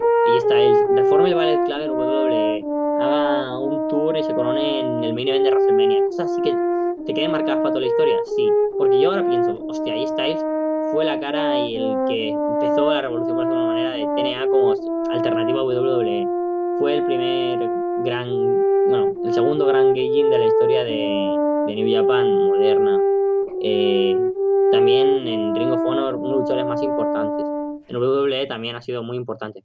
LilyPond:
\new Staff \with { instrumentName = "horn" } { \time 4/4 \tempo 4 = 69 ais'8 gis'8 g'8 f'8 dis'4 d'4 | dis'2 g'4 f'4 | dis'4 ais'8 gis'8 g'8 f'8 dis'4~ | dis'4 d'8 c'8 d'4 e'4 |
d'8 g'8 e'4 f'2~ | f'4 g'4 f'8 g'8 a'4 | d'4 g'2 fis'4 | g'4 e'4 d'2 | }